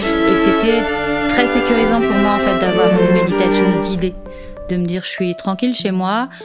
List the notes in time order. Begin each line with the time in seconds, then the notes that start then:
0.00 C#4 E4 A4 E5
0.63 D4 F5
1.33 B3 G4
1.97 C4 E5
2.62 F#3 A3 A4 D5
2.96 C5
3.28 G3 D4 G4 A#4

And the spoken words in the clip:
Et c'était très sécurisant pour moi en fait d'avoir une méditation guidée, de me dire je suis tranquille chez moi,